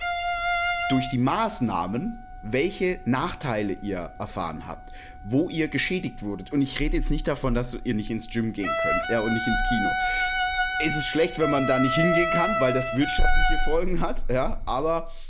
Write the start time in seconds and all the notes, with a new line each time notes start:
0.00 F5
1.14 F#5
8.63 E5
9.03 F#5
11.40 E5
13.00 F#5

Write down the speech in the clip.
durch die Maßnahmen, welche Nachteile ihr erfahren habt, wo ihr geschädigt wurdet. Und ich rede jetzt nicht davon, dass ihr nicht ins Gym gehen könnt, ja, und nicht ins Kino. Es ist schlecht, wenn man da nicht hingehen kann, weil das wirtschaftliche Folgen hat, ja, aber